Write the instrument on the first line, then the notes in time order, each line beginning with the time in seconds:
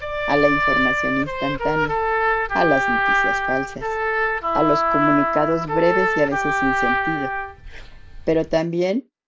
oboe
0.00 D5
1.26 C5
1.59 A#4
1.88 A4
2.49 G4
3.81 A4
4.41 E4
5.68 A4
6.30 G4